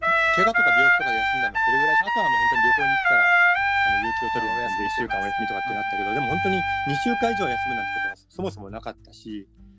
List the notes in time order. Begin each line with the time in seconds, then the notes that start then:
0.01 E5
0.53 F5
1.00 G5
1.54 A5
2.05 A#5
2.54 A5
2.79 G5
3.04 F5
3.55 G5
4.03 A5
5.09 G5